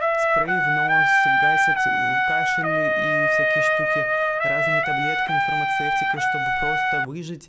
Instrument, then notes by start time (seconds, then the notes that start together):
trumpet
0.00 E5
0.47 F#5
0.89 G5
1.75 F#5
2.63 D#5
4.40 E5
4.83 F#5
5.27 G5
6.16 F#5